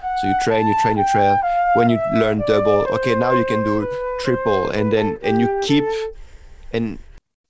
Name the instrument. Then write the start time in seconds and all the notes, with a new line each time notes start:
flute
0.00 F#5
0.48 A5
0.95 G5
1.42 F5
1.88 E5
2.38 D5
2.85 C5
3.79 B4
4.24 C5
4.75 B4
4.94 A4
5.22 G4
5.67 A4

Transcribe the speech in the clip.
So you train, you train, you train. When you learn double, okay, now you can do triple. And then, and you keep, and